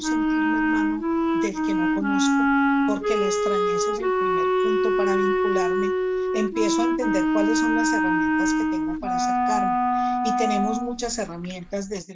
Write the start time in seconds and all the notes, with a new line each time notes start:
0.00 D#4
0.98 E4
1.51 D#4
2.00 C#4
3.00 G#4
4.00 F#4
6.51 E4
6.98 D#4
9.00 B3